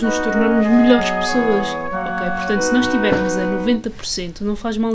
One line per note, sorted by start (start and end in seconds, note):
0.00 0.32 B3
0.00 0.29 D#4
0.00 0.63 F#4
0.00 1.26 D#5
0.29 0.62 A#3
0.29 0.60 C#4
0.62 0.94 G#3
0.62 1.90 B3
0.62 1.90 G#4
0.97 1.28 F#3
1.27 1.90 E3
1.27 2.53 C#5
1.90 2.53 F#3
1.90 2.53 A#3
1.90 3.81 F#4
2.53 3.79 B2
2.53 3.81 D#4
2.53 3.80 B4